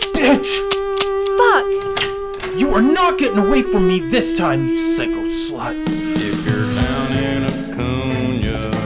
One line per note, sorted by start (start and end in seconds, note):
0.00 2.40 G4
2.42 3.22 F#4
3.24 3.64 G4
3.64 3.98 F#4
3.98 5.58 E4
5.63 6.43 D#4
6.44 7.24 B3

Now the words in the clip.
bitch! Fuck! You are not getting away from me this time, you psycho slut. If you're down in Acuna